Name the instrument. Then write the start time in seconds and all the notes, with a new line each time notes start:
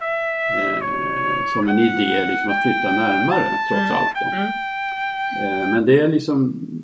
trumpet
0.00 E5
0.80 C#5
1.67 F#5
2.48 G5
3.30 A5
4.14 G5